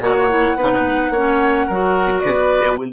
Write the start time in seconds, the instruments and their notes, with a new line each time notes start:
0.00 bassoon A#3, clarinet F#4, oboe C#5, flute F#5
0.29 clarinet E4
0.55 bassoon B3, clarinet D#4, oboe B4
1.10 bassoon A#3, clarinet C#4, oboe C#5
1.66 bassoon F#3, clarinet F#4, oboe A#4
2.20 bassoon B3, oboe B4, flute D5